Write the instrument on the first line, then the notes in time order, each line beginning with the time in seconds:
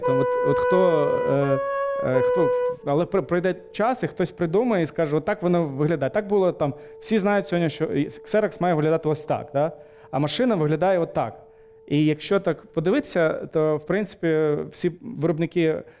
horn
0.01 B4
1.40 C#5
2.12 B4
2.79 A4